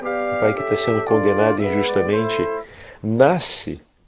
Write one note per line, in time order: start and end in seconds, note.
0.00 0.53 B3
0.00 1.07 G4
0.00 0.54 D5
0.00 0.57 F5
0.54 1.07 C#4
0.54 1.59 A4
0.54 1.06 E5
1.06 1.59 D4
1.06 1.59 F4
1.06 1.59 D5
1.59 2.11 G#3
1.59 2.13 B3
1.59 2.12 B4
1.59 1.85 E5
1.87 2.12 D5
2.11 2.64 A3
2.11 2.66 E4
2.11 2.65 A4
2.11 2.64 C5